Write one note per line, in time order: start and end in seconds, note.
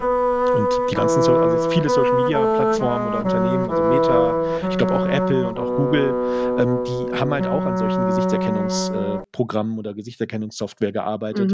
0.00 0.91 B3
0.94 1.85 E3
1.85 2.31 B3
2.31 2.77 A3
2.78 3.23 G#3
3.23 3.68 F#3
3.68 4.60 E3
4.61 5.53 F#3
5.53 7.38 B2
7.38 9.22 F#3